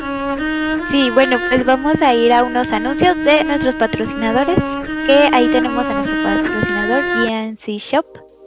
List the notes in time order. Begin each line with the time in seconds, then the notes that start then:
0.00 C#4
0.38 D#4
0.78 F4
1.61 D#4
4.04 C#4
4.85 D#4
5.65 C#4
6.04 D#4
6.47 F4